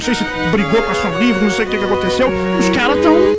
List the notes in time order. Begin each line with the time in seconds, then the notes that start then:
0.00 D#4 A#4 F#5
0.28 B4
0.54 C#4 G#4 C#5 F5
0.86 B3
1.11 A#3 F#4 F#5
1.66 B3 B4 D#5
2.24 F#3 A#4 C#5
2.52 E4
2.78 G#3 D#4 G#4 B4